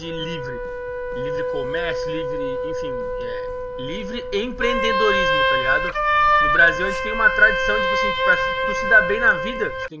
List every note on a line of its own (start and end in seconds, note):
0.00 4.60 B4
4.60 5.92 C5
5.93 6.59 D5
6.59 9.88 C5